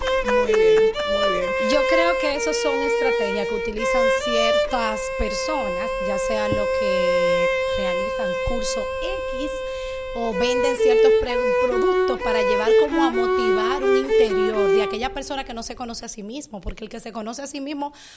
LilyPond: \new Staff \with { instrumentName = "violin" } { \time 4/4 \tempo 4 = 128 c''8 b'8 a'4 d''4 c''4~ | c''4 ais'2. | c''4 d''4 c''2~ | c''1~ |
c''1~ | c''2 b'4 a'4 | b'4 fis'4 b'4 a'8 e'8 | fis'4. g'8 a'8 fis'8 g'4 | }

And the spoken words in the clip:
Muy bien, muy bien. Yo creo que esos son estrategias que utilizan ciertas personas, ya sea lo que realizan curso X o venden ciertos productos para llevar como a motivar un interior de aquella persona que no se conoce a sí mismo, porque el que se conoce a sí mismo